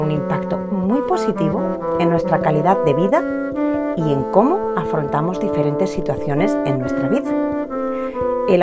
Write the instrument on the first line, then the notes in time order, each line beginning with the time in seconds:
bassoon
0.00 F#3
0.88 B3
1.10 A3
1.34 G3
1.55 F#3
1.78 E3
2.22 F#3
2.67 B3
3.11 C#4
3.53 D4
3.99 A3
5.29 D3
6.34 D4
6.79 C#4
7.23 D4
7.68 C4
8.12 B3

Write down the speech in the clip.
un impacto muy positivo en nuestra calidad de vida y en cómo afrontamos diferentes situaciones en nuestra vida. El